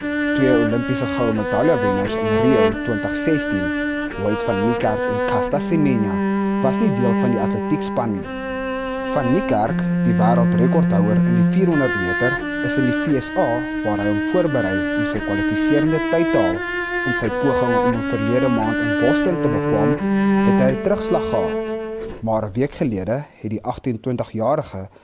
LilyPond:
\new Staff \with { instrumentName = "cello" } { \time 4/4 \tempo 4 = 87 d'4 cis'4 b4 a4 | d'2 ais4 b4 | g1 | c'2 f2~ |
f4 f'4 d'4 dis'4~ | dis'4 d'4 dis'4 e'4 | f'4 b4 cis'4 d'4 | d4 g4 a2 | }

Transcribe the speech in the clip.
Twee Olimpiese goue medaljewenners in Rio 2016, Wade van Niekerk en Caster Semenya, was nie deel van die atletiekspan nie. Van Niekerk, die wêreldrekordhouer in die 400 meter, is in die FSA waar hy hom voorberei om sy kwalifiserende tyd te haal In sy poging om 'n verlede maand in Boston te bekwam, het hy 'n terugslag gehad. Maar 'n week gelede het die 28-jarige